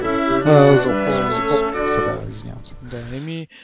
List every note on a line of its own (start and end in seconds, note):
0.00 0.45 C#4
0.00 0.40 E4
0.00 0.22 A4
0.00 0.45 E5
0.25 0.45 G4
0.40 1.06 D4
0.40 0.89 D4
0.40 0.88 F#4
0.40 0.87 F#5
0.87 1.30 G3
0.87 1.28 B4
0.87 1.73 E5
1.12 1.21 C#4
1.21 1.31 B3
1.28 1.73 A3
1.28 1.72 C#4
1.28 2.15 A4
1.72 2.18 D3
1.72 2.16 F#4
1.72 2.16 D5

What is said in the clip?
Нали? Не, а, за около за HoloLens, да, извинявам се. Да, еми,